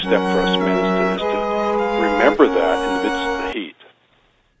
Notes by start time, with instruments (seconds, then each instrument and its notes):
0.00 cello F#3, saxophone C#4 A#4, violin F#5
0.60 violin E5
1.16 cello G#3, saxophone G#4 B4, violin D#5
1.78 violin F5
2.35 cello A#3, saxophone C#4 A#4, violin F#5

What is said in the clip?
step for us men is to is to remember that in the midst of the heat.